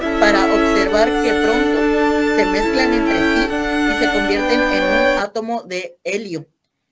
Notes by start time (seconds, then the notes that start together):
0.00 C#4 E4 A4 E5
0.88 D4 F#5
1.76 A5
2.62 C#4 E4
3.05 G5
3.48 D4 F#5
4.32 B3 B4 G5
4.80 C#5